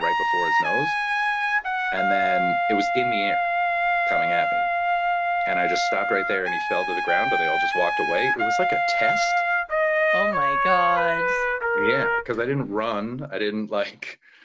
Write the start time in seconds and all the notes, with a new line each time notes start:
0.00 A#5
0.64 G#5
1.64 F#5
1.96 F5
6.44 G#5
7.07 G5
7.71 G#5
8.38 F5
9.69 D#5
10.32 C#5
10.96 B4
11.61 A#4